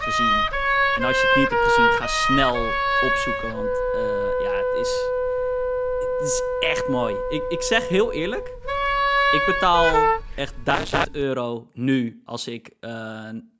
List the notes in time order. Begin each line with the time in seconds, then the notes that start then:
0.00 D#5
0.51 C#5
0.99 C5
1.50 A#4
2.01 D#5
2.53 C#5
3.53 B4
8.67 C#5
9.73 B4
9.92 A4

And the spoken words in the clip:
gezien. En als je het niet hebt gezien, ga snel opzoeken, want eh, ja, het is, het is echt mooi. Ik, ik zeg heel eerlijk, ik betaal echt 1000 euro nu als ik, eh,